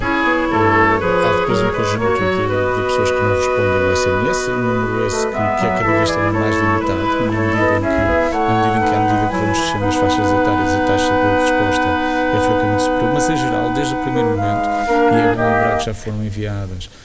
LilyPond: <<
  \new Staff \with { instrumentName = "flute" } { \time 4/4 \tempo 4 = 121 cis''1~ | cis''4 dis''2.~ | dis''2~ dis''8. e''4~ e''16~ | e''16 d''8 cis''4 b'4 cis''8 dis''8 e''16~ |
e''8. fis''2 gis''4 fis''16~ | fis''1~ | fis''1~ | fis''4 f''2 dis''4 | }
  \new Staff \with { instrumentName = "oboe" } { \time 4/4 gis'4 a'4 b'4 ais'8 b'8 | cis''4 b'2.~ | b'2.~ b'8. a'16~ | a'16 gis'8 a'4 b'4 a'4 gis'16~ |
gis'8. cis''4 b'2~ b'16~ | b'1~ | b'1~ | b'2 ais'8 gis'8 g'4 | }
  \new Staff \with { instrumentName = "clarinet" } { \time 4/4 e'2 gis'2 | fis'1~ | fis'2~ fis'8. b4 e'16~ | e'1~ |
e'4.~ e'16 dis'4 e'4 dis'16~ | dis'1~ | dis'1~ | dis'2 d'4 ais4 | }
  \new Staff \with { instrumentName = "bassoon" } { \time 4/4 cis'8 b8 a4 f4 fis8 gis8 | ais8 fis8 b2.~ | b2~ b16 a8 gis8 fis8 e16~ | e8. a4 gis4 a8 b8 cis'16~ |
cis'16 b8 a4. gis8 fis8 e8 b16~ | b1~ | b1~ | b8 ais8 gis4 ais4 dis4 | }
>>